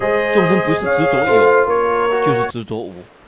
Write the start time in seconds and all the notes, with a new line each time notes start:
0.00 G#3 G#4 C5 D#5
0.82 C#4 C#5 F5
1.25 A3 F4 C5
1.66 A#3 A#4 C#5
2.10 F#4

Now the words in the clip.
众生不是执着有，就是执着无，